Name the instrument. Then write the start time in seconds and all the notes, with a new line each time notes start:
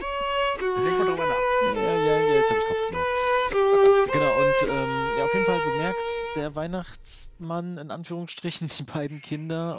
violin
0.00 C#5
0.61 F#4
1.17 B4
1.74 A4
2.93 B4
3.52 G4
4.08 C5
4.68 A#4